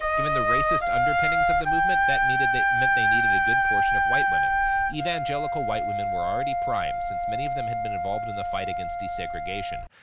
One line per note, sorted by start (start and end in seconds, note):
0.00 0.80 D#5
0.80 1.63 F5
1.64 4.92 G5
4.92 9.85 F5